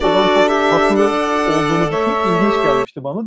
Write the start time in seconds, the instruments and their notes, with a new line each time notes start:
0.00 bassoon D4, clarinet F#4, saxophone A4, violin D5
0.47 clarinet G4, violin E5
0.94 clarinet A4, saxophone D5, violin F#5
1.90 bassoon A3, saxophone C#5, violin E5
2.40 clarinet G4